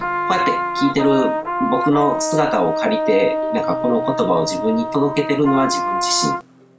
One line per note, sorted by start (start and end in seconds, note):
0.00 0.96 F4
0.98 1.45 D#4
1.45 1.92 F4
1.92 5.43 D#4
5.45 6.41 F4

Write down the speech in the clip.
こうやって聞いてる僕の姿を借りて、なんかこの言葉を自分に届けてるのは自分自身